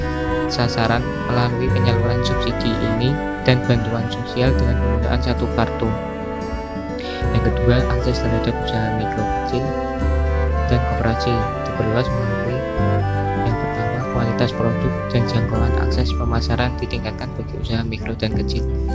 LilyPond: <<
  \new Staff \with { instrumentName = "flute" } { \time 4/4 \tempo 4 = 120 b'4 fis''4 b'4 cis''4 | d''4 e''4 fis''2~ | fis''4 e''2.~ | e''2 fis''4 d''4 |
e''4 fis''4 g''4 e''4~ | e''4 f''4 g''4 e''4 | d''4 e''8 f''8 g''4 f''4 | e''4 d''2 c''4 | }
  \new Staff \with { instrumentName = "flute" } { \time 4/4 fis'2 b'4 ais'4 | b'4 a'2. | b'2 a'2~ | a'2 cis''4 b'4 |
a'2 g'2 | c''2 d''4. c''8~ | c''8 b'8 c''4 g'4 a'8 b'8 | c''2~ c''8 b'8 g'4 | }
  \new Staff \with { instrumentName = "cello" } { \time 4/4 dis'4 cis'4 d'4 fis'4~ | fis'4 e'4 d'2~ | d'2 cis'2~ | cis'2 fis'2 |
e'4 d'2 c'4 | g'4 a'4 g'2~ | g'8 f'8 e'4 d'8 e'8 f'4 | g'4 a'4 g'8. f'16 e'4 | }
  \new Staff \with { instrumentName = "cello" } { \time 4/4 b4 ais4 gis4 fis4 | b4 cis'4 d'4. cis'8 | b8 a8 g4 a2~ | a2 ais4 b4 |
cis'4 d'4 b4 c'4~ | c'8 b8 a4 b4 c'4 | g4 a4 b4 a4 | g4 f4 g4 c4 | }
>>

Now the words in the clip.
sasaran melalui penyaluran subsidi ini dan bantuan sosial dengan penggunaan satu kartu. Yang kedua, akses terhadap usaha mikro kecil dan koperasi diperluas melalui kualitas produk dan jangkauan akses pemasaran ditingkatkan bagi usaha mikro dan kecil.